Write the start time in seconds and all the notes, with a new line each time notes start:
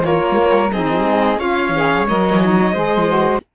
0.00 A#3 F4 A#4 C#5
0.72 C4 D#4 G#4 D#5
1.37 C#4 F4 C#5 F5
1.74 G#4
2.07 F#3 A#4 D#5
2.41 D#4
2.72 G#3 G#4 C5
3.07 F#4